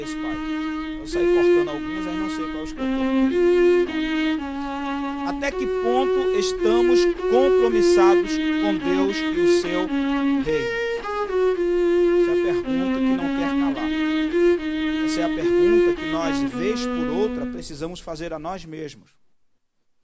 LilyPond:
\new Staff \with { instrumentName = "viola" } { \time 4/4 \tempo 4 = 109 dis'2 f'4 dis'4~ | dis'4 c'4 f'4 dis'4 | cis'2 fis'2 | f'4 fis'4 f'4 dis'4 |
cis'8 dis'8 f'8 dis'8 cis'4 ais'4 | gis'8 fis'8 f'2 c'4 | cis'4 dis'4 f'8 dis'4. | f'4 dis'8 cis'8 b2 | }